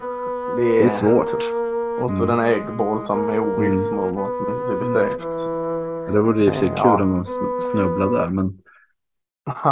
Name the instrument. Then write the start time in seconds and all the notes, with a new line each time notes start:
bassoon
0.00 B3
1.04 A#3
2.06 G#3
3.10 A#3
4.15 B3
5.17 E3
6.22 G#3
7.24 B3